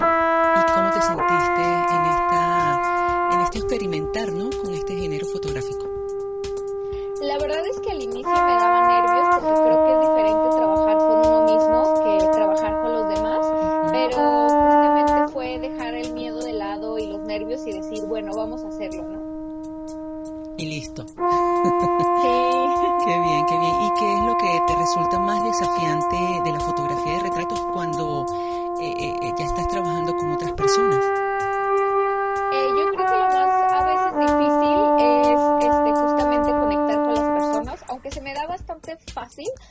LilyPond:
\new Staff \with { instrumentName = "trombone" } { \time 4/4 \tempo 4 = 51 e'4 f'2 g'4~ | g'2. f'4 | dis'1 | d'4 dis'2.~ |
dis'2 f'2~ | f'1~ | f'2 g'2 | fis'4 d'2. | }